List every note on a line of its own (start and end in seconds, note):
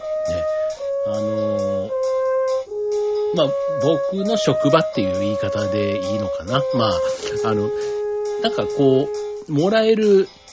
0.00 0.76 D#5
0.77 1.88 C#5
1.88 2.64 C5
2.67 3.39 G#4
3.39 4.15 C#5
4.17 4.92 D#5
4.92 6.44 C#5
6.45 7.19 C5
7.19 9.47 G#4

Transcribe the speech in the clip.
ね、あのまあ、僕の職場っていう言い方でいいのかな。まあ、あの、なんかこう、もらえる